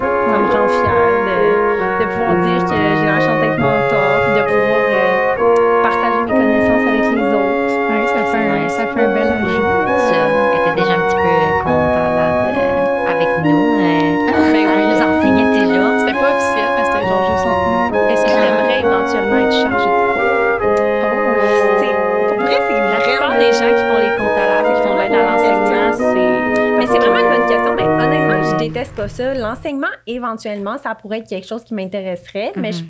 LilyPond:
<<
  \new Staff \with { instrumentName = "trumpet" } { \time 4/4 \tempo 4 = 67 cis''2. dis''4 | f''4 dis''4 cis''4 dis''4 | f''2 fis''4 gis''4 | fis''8 ais''8 gis''2 ais''4 |
fis''4 gis''8 fis''8 gis''4 ais''4 | gis''4 fis''4 f''4 dis''4~ | dis''4 f''4 g''4 gis''8 f''8~ | f''4 dis''4 d''4 dis''4 | }
  \new Staff \with { instrumentName = "horn" } { \time 4/4 gis'4 ais'2~ ais'8 c''8 | cis''4 c''4 ais'4 gis'4~ | gis'2 cis''8 ais'8 b'4 | ais'4 dis''4 cis''8 b'8 ais'4~ |
ais'4 gis'4 cis''2 | c''4 ais'4 gis'8 ais'8 c''4~ | c''4 cis''2 b'4 | ais'8 gis'8 fis'8 gis'8 ais'2 | }
  \new Staff \with { instrumentName = "trombone" } { \time 4/4 f'2 fis'2 | gis'4. fis'8 f'4 dis'4 | cis'2~ cis'8 fis'4 f'8 | fis'2 f'2 |
dis'2 f'4 fis'8 f'8 | dis'4 cis'8 dis'8 f'8 g'8 gis'4~ | gis'2 ais'4 dis'4 | d'4 dis'4 f'4 fis'4 | }
  \new Staff \with { instrumentName = "tuba" } { \time 4/4 cis'8 b8 ais8 gis8 fis8 f8 dis4 | cis4 gis4 ais4 c'4 | cis'2 ais8 fis8 cis'4 | fis4 b4 cis'4 d'4 |
dis'4 c'4 cis'4 fis4 | gis4 ais8 c'8 cis'4 gis4~ | gis4 cis'4 ais4 gis4 | ais4 b4 ais4 dis4 | }
>>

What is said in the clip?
ça me rend fière de, de, pouvoir dire que j'ai la chance d'être mentor, puis de pouvoir euh, partager mes connaissances avec les autres. Oui, ça, fait un, ça fait un bel ajout. Là, ça, était déjà un petit peu comptable avec nous. Euh, ben oui. nous enseignait toujours. C'était pas officiel, mais c'était genre juste entre nous. Est-ce que tu aimerais éventuellement être chargé de cours? Oh! Pour vrai, c'est La plupart des gens qui font les comptes à ou qui font l'aide à l'enseignement, c'est. Mais c'est vraiment une bonne question. Mais honnêtement, je déteste pas ça. L'enseignement, éventuellement, ça pourrait être quelque chose qui m'intéresserait, mais je mhm.